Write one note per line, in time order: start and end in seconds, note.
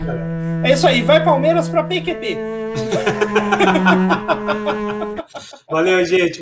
0.00 2.07 E3
2.08 3.10 A3
3.10 3.62 G#3
3.62 4.13 F#3
4.13 5.16 G#3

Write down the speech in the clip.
galera. É isso aí, vai Palmeiras para PQP. Valeu, gente.